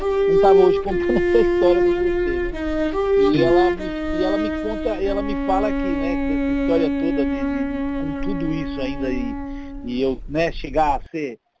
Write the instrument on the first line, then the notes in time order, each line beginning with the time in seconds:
viola
0.00 G4
0.89 F4
2.53 D#4
2.92 G4
3.35 F4
3.78 D#4
5.02 C#4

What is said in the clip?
não estava hoje contando essa história para você, né? E ela, me, e ela me conta, ela me fala aqui, né, dessa história toda, de, de, de com tudo isso ainda, e, e eu né, chegar a ser